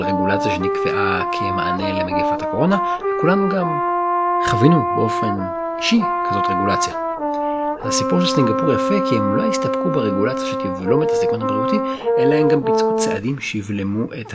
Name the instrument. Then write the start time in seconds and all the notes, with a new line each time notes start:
trombone
0.00 D4
0.59 G4
1.19 F4
1.79 D#4
2.09 D4
2.38 D#4
2.69 F4
3.00 G4
3.59 F4
5.37 E4
6.00 F4
6.90 E4
7.18 D4
7.82 C4
10.82 A#3
11.38 C4
12.02 A#3
12.61 A3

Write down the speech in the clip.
רגולציה שנקבעה כמענה למגפת הקורונה, וכולנו גם חווינו באופן אישי כזאת רגולציה. אז הסיפור של סינגפור יפה כי הם לא הסתפקו ברגולציה שתבלום את הסיכון הבריאותי, אלא הם גם ביצעו צעדים שיבלמו את